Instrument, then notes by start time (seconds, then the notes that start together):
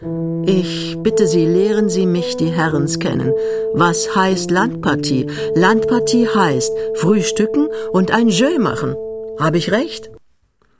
tuba
0.01 E3
1.08 A3
2.14 B3
2.70 E3
3.21 A3
4.30 F3
4.55 E3
4.83 D3
5.34 A3